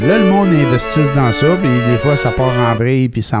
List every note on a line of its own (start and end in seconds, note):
0.00 0.39 D4
0.00 0.40 F#4
0.00 0.57 A4
0.00 0.41 D5
0.41 0.78 C#4
0.41 0.81 E4
0.41 1.20 E5
0.59 0.79 B4
0.78 1.18 A3
0.78 2.00 A4
0.78 1.21 C#5
1.20 1.60 D4
1.20 1.59 D5
1.20 1.60 F#5
1.59 1.99 A3
1.59 2.39 C#5
1.59 1.99 E5
1.99 2.39 A#3
1.99 2.78 F#4
1.99 2.39 F#5
2.40 2.78 B3
2.40 2.78 B4
2.40 2.78 D5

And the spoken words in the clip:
Là, le monde investisse dans ça, puis des fois, ça part en vrille, puis ça